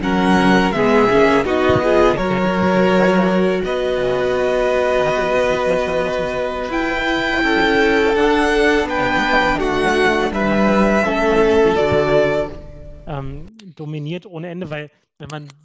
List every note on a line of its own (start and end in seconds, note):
0.00 0.71 F#3
0.00 0.73 C#4
0.00 0.75 A#4
0.00 0.71 F#5
0.71 1.07 G#3
0.71 1.09 B3
0.71 1.45 G#4
0.71 1.44 E5
1.10 1.44 A#3
1.10 1.44 C#4
1.44 2.17 B3
1.44 1.80 D#4
1.44 1.81 F#4
1.44 2.16 D#5
1.82 2.18 F4
1.82 2.16 G#4
2.16 3.62 F#3
2.16 6.70 F#4
2.16 3.61 A#4
2.16 3.61 C#5
3.64 6.69 B3
3.64 7.42 B4
3.64 6.71 D#5
6.69 7.41 E4
6.69 8.15 E4
6.69 8.15 G5
7.42 8.14 C#4
7.42 8.87 A4
8.14 8.83 D4
8.14 11.04 D4
8.14 8.87 F#5
8.83 9.55 B3
8.83 9.58 B4
8.89 9.59 G5
9.58 10.31 A3
9.58 10.31 F#4
9.58 10.31 F#5
10.31 11.03 G3
10.31 11.04 B4
10.31 11.76 E5
11.04 11.76 A3
11.04 11.75 C#4
11.04 12.48 A4
11.75 12.48 D3
11.75 12.47 F#4
11.75 12.48 D5